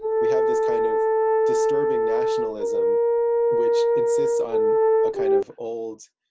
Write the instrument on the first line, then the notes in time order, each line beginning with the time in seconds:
horn
0.00 A4
2.58 A#4
4.49 A4
5.14 G4